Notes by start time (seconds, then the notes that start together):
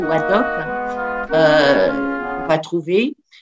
0.00 D#3 A#3 F#4 D#5
0.63 G#3 B3 B4
0.95 F4
1.27 A#3 C#4 F#4 A#4
1.59 B3
1.85 C#4 F4
1.92 G#4
2.17 C#3 B3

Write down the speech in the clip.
ou haddock euh, qu'on va trouver